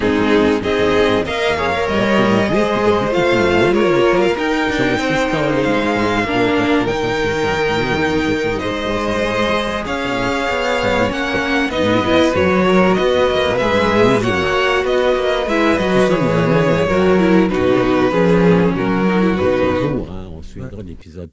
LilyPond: <<
  \new Staff \with { instrumentName = "violin" } { \time 4/4 \tempo 4 = 96 gis'4 dis''4 f''4 dis''4~ | dis''4 f''4 cis''8. f''16 g''4~ | g''4 f''2 g''4~ | g''4.~ g''16 dis''2 f''16~ |
f''4.~ f''16 fis''4 dis''4 cis''16~ | cis''8. dis''4 e''4 fis''4 dis''16~ | dis''8. e''8 dis''8 cis''2~ cis''16 | b'2 ais'4 b'4 | }
  \new Staff \with { instrumentName = "violin" } { \time 4/4 dis'4 gis'4 dis''8 cis''4. | c''2 ais'2 | c''2 ais'2~ | ais'4.~ ais'16 c''2 cis''16~ |
cis''2~ cis''8. b'4~ b'16~ | b'16 ais'8 b'2 cis''4 b'16~ | b'2. ais'4 | fis'4 gis'4 fis'2 | }
  \new Staff \with { instrumentName = "viola" } { \time 4/4 c'4 dis'4 ais'8 gis'16 ais'4~ ais'16 | gis'4 f'2 dis'4~ | dis'2 d'4 dis'4~ | dis'2~ dis'8. gis'4~ gis'16~ |
gis'4.~ gis'16 cis'4 dis'8 e'8 fis'16~ | fis'4.~ fis'16 gis'4 fis'4~ fis'16~ | fis'8. e'8 fis'8 gis'4~ gis'16 fis'8 e'8 | dis'4 cis'4. dis'16 e'16 dis'4 | }
  \new Staff \with { instrumentName = "cello" } { \time 4/4 gis4 c'4 ais4 g4 | gis4 a4 ais4 dis'8 d'8 | c'8 ais8 gis4 ais4 dis4~ | dis4.~ dis16 gis2 cis'16~ |
cis'8. b4 ais4 b4 fis16~ | fis8. b8 ais8 gis4 ais4 b16~ | b16 ais8 gis8 fis8 e4~ e16 fis4 | b,4 f4 fis4 b,4 | }
>>